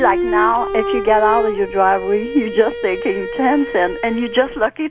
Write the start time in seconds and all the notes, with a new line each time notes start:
0.00 F4
0.55 G4
1.05 G#4
1.56 A#4